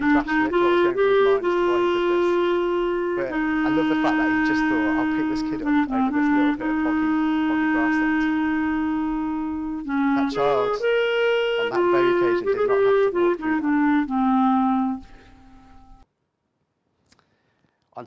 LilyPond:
\new Staff \with { instrumentName = "clarinet" } { \time 4/4 \tempo 4 = 128 d'8 dis'8 f'4 g'4 f'4~ | f'2. dis'4~ | dis'1 | d'8 c'8 d'4 dis'2~ |
dis'1~ | dis'4 cis'4 gis'4 ais'4~ | ais'4 f'4. g'16 gis'16 g'4 | f'8 dis'8 d'4 c'2 | }